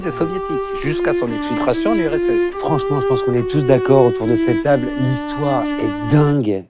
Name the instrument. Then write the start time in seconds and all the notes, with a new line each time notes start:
viola
0.00 G4
0.84 F4
1.29 D4
1.72 E4
2.09 F4
2.52 G4
3.38 F#4
4.23 E4
4.65 D4